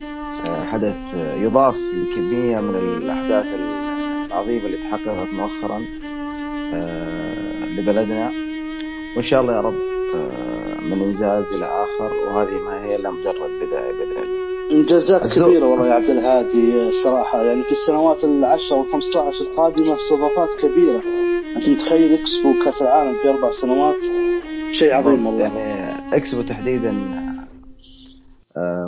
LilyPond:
\new Staff \with { instrumentName = "viola" } { \time 4/4 \tempo 4 = 70 d'4 c'4 f'4 ais8 c'8 | d'4 dis'2 d'4 | dis'2. fis'4 | dis'4 gis'2 fis'4~ |
fis'2 e'4 fis'4 | gis'4 fis'2 gis'4 | fis'8 f'8 dis'4 f'8 gis'4 fis'8 | f'8 dis'8 cis'2 c'4 | }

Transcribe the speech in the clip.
حدث يضاف لكمية من الأحداث العظيمة اللي تحققت مؤخرا لبلدنا. وإن شاء الله يا رب من إنجاز إلى آخر وهذه ما هي إلا مجرد بداية بإذن الله. انجازات كبيرة والله يا عبد الهادي الصراحة. يعني في السنوات العشر أو 15 القادمة استضافات كبيرة. أنت متخيل اكسبو كأس العالم في أربع سنوات؟ شيء عظيم والله. يعني اكسبو تحديدا آه،